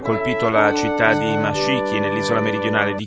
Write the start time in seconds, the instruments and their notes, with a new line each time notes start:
0.00 tuba C#4, trombone E4, horn A4, trumpet E5
0.51 trombone D4, tuba D4, trumpet F#5
1.04 tuba D3
1.51 tuba G3, horn B4, trumpet D5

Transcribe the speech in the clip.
colpito la città di Mashiki nell'isola meridionale di